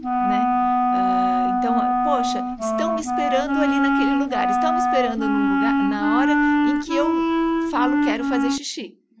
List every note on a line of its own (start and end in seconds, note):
0.00 2.57 B3
2.58 3.00 A3
3.03 3.44 B3
3.44 4.28 C#4
4.28 5.14 B3
5.16 5.98 C#4
5.98 6.83 D4
6.86 7.72 E4
7.72 8.15 D4
8.15 8.58 C#4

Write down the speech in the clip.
né? Uh, então, poxa, estão me esperando ali naquele lugar, estão me esperando num lugar, na hora em que eu falo quero fazer xixi,